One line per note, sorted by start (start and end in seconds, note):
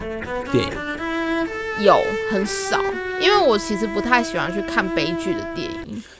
0.00 0.24 A3
0.25 0.46 B3
0.46 0.70 C#4
0.75 0.98 D4
0.98 1.45 E4
1.45 2.43 A4
2.44 2.92 G4
2.92 3.41 F#4
3.41 5.84 E4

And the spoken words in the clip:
电影有很少，因为我其实不太喜欢去看悲剧的电影。